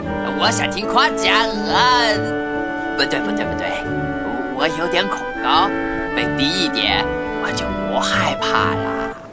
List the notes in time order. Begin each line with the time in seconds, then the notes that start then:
0.00 G3 D4 G5
0.06 A#4
0.78 A3 C#4 A4 E5
1.53 D3 D4 F#5
3.06 D4
3.84 C#4
4.55 B3 B4 G5
5.33 C#4 E4 A4
6.09 D4 F#5
6.48 C#4
6.85 B3 B4
7.23 A3
7.57 G3 E5
8.37 A3 C#4 A4
8.76 G4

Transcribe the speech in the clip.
我想听夸奖啊！不对不对不对，我有点恐高，飞低一点我就不害怕了。